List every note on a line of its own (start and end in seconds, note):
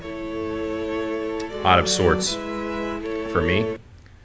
0.00 1.51 A3
0.00 1.50 E4
0.00 2.24 A4
0.00 1.49 C#5
1.49 1.85 G#3
1.49 2.25 F#4
1.49 2.24 D5
1.85 2.23 F#3
2.24 3.01 G#3
2.24 3.76 E4
2.24 2.99 B4
2.24 3.00 E5
3.01 3.76 A3
3.01 3.76 A4
3.01 3.76 C#5